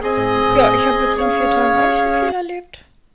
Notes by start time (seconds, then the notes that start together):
0.00 C4 G#4 D#5 G#5
1.16 C#4 C#5 F5